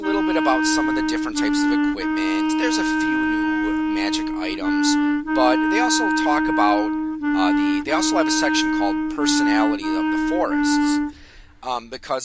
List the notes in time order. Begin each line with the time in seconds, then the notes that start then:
0.00 D#4
1.32 D4
1.97 D#4
4.59 D4
5.23 D#4
7.18 D4
7.85 D#4
9.15 D4
9.78 D#4
10.45 D4